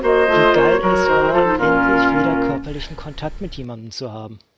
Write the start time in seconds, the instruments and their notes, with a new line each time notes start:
0.00 bassoon A#3, clarinet F#4, oboe C5, flute D#5
0.27 bassoon A3, clarinet F4
0.53 bassoon A#3, flute C#5
0.79 bassoon F#3, clarinet F#4, oboe A#4
1.07 bassoon D#3, flute C5
1.31 bassoon F3, clarinet F4, oboe A4
1.45 clarinet D#4
1.56 bassoon A#2, clarinet C#4, oboe F4, flute A#4